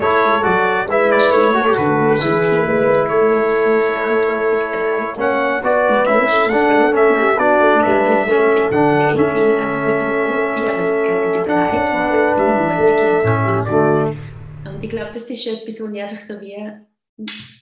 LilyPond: <<
  \new Staff \with { instrumentName = "trumpet" } { \time 4/4 \tempo 4 = 136 cis''4 d''4 e''8 d''8 cis''4 | b'2. cis''4~ | cis''2.~ cis''8. fis''16~ | fis''8. d''4 e''4 fis''4 e''16~ |
e''8. d''4 e''2 fis''16~ | fis''8. e''2.~ e''16~ | e''2 fis''2 | e''2. d''4 | }
  \new Staff \with { instrumentName = "horn" } { \time 4/4 a'2 b'4. a'8~ | a'4 gis'4 b'4 a'4~ | a'2.~ a'8. cis''16~ | cis''8. b'4. a'4.~ a'16~ |
a'16 g'8 fis'4 b'4 a'4~ a'16~ | a'1~ | a'2. b'4~ | b'4 a'4. g'8 fis'4 | }
  \new Staff \with { instrumentName = "trombone" } { \time 4/4 e'4 fis'4 e'4. fis'16 g'16 | fis'4 e'2.~ | e'2.~ e'8. cis'16~ | cis'8. fis'4 e'4 d'4 cis'16~ |
cis'8. d'2 cis'4 d'16~ | d'8. cis'2.~ cis'16~ | cis'2 d'2~ | d'2 cis'4 a4 | }
  \new Staff \with { instrumentName = "tuba" } { \time 4/4 a4 fis4 gis4 a4 | d4 e4 gis4 a4~ | a2.~ a8. ais16~ | ais8. b4 cis'4 d'4 a16~ |
a8. b8 a8 g4 a4 d16~ | d8. a2.~ a16~ | a2 d'8 cis'8 b8 a8 | g8 e8 a4 a,4 d4 | }
>>